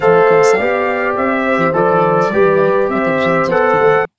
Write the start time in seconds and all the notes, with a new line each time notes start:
0.00 A3 A4 C5 F5
0.56 B3 G4 D5
1.16 C4 E5
1.45 C5
1.73 F3 A4 D5
2.32 G3 G4 B4
2.88 C4 C5 E5
3.47 B3 A4 F#5
3.79 A3